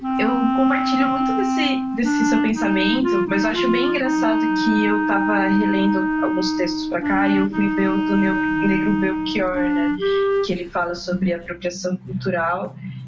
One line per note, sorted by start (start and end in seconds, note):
0.00 2.00 C4
2.01 2.51 D4
2.52 3.01 D#4
3.01 3.26 F4
3.26 3.51 D#4
3.52 4.00 F4
4.00 6.99 D#4
6.99 7.49 D4
7.49 9.49 D#4
9.51 9.98 D4
9.98 10.48 G4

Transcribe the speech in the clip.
eu compartilho muito desse, desse seu pensamento, mas eu acho bem engraçado que eu tava relendo alguns textos pra cá e eu fui ver o do Negro Belchior, né? Que ele fala sobre apropriação cultural.